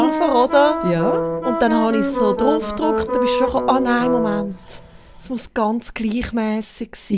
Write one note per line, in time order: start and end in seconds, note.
0.00 0.47 D#4
0.48 0.94 E4
0.94 1.40 E3
1.40 1.64 E4
1.66 1.88 D#4
1.88 2.12 C#4
2.12 2.35 B3
2.35 2.59 A3
2.60 2.80 G#3
2.80 3.03 A3
3.06 3.51 B3
3.51 3.98 B2
3.98 4.45 E3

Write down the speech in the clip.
Pulver, oder? Ja. Und dann habe ich es so draufgedrückt und dann bist du schon gekommen, ah nein, Moment. Es muss ganz gleichmäßig sein.